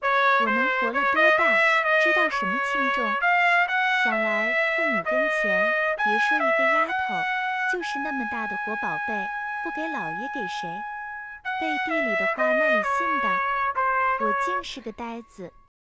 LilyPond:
\new Staff \with { instrumentName = "trumpet" } { \time 4/4 \tempo 4 = 131 cis''4 c''4 cis''8 dis''8 e''4 | dis''4 cis''2 f''4 | fis''4 e''2 dis''4~ | dis''4 gis''4 e''4 fis''4~ |
fis''4 gis''2.~ | gis''1~ | gis''4 fis''4 e''4 dis''4 | cis''2 c''4 cis''4 | }